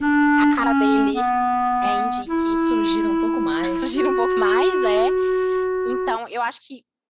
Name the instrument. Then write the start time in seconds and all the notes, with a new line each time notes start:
clarinet
0.01 D4
0.57 C#4
1.13 B3
2.26 E4
3.94 F#4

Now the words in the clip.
a cara dele é, indique. Surgir um pouco mais. Surgir um pouco mais, é. Então, eu acho que